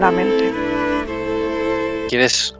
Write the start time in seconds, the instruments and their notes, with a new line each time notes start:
0.00 cello A3, viola C4, violin E4 A4
0.52 viola D4, violin B4
1.06 viola E4, violin A4 C5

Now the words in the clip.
la mente. Quieres